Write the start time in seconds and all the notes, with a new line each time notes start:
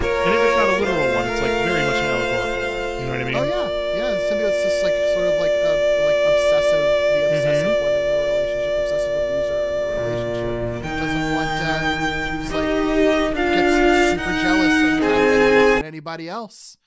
0.00 A#3 F4 A#4 C#5
0.82 A3 C5 F5
1.28 A#4
1.68 C5
3.32 A#3 A#4 D5
9.97 A#2
10.82 D#3 D#4 G5
12.49 D#4 G4 D#5
13.33 D4 F4 F5
14.15 D#4 F#5
15.00 C4 G#4 G#5